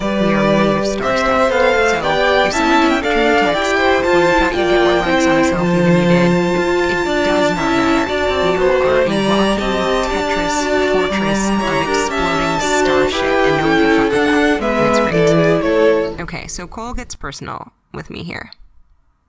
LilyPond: <<
  \new Staff \with { instrumentName = "violin" } { \time 4/4 \tempo 4 = 119 d''2 e''4 f''4 | g''4 a''8. g''16 f''4 g''4 | a''4 g''2 a''4~ | a''1~ |
a''2 ais''4 a''4~ | a''2 ais''2 | a''2 g''2 | fis''4 e''4 d''4 cis''4 | }
  \new Staff \with { instrumentName = "violin" } { \time 4/4 b'2 c''2 | d''4 e''4 d''4. c''8~ | c''4 d''4 c''2~ | c''2 d''4 e''4 |
d''4 c''4 d''4 dis''4 | d''2. cis''8 ais'8 | e''4 d''8 c''8 b'4 a'4~ | a'4 b'4 a'8 gis'8 a'4 | }
  \new Staff \with { instrumentName = "viola" } { \time 4/4 g'2. a'4 | g'4 e'4 a'4 g'4 | f'8 e'8 f'4 e'4 f'4~ | f'2. e'4 |
fis'2 g'2~ | g'4 fis'4 g'2~ | g'4 fis'4 g'4 e'4 | d'4 b4 e'2 | }
  \new Staff \with { instrumentName = "cello" } { \time 4/4 g2 c'4 b8 a8 | b4 cis'4 d'4 e'4 | f'4 ais4 c'4 f4~ | f4 f'4 d'4 cis'4 |
d'8 c'8 b8 a8 g4 c'4 | d'2 g4 e'8 d'8 | cis'4 d'4 e'4 cis'4 | d'4 gis4 e4 a4 | }
>>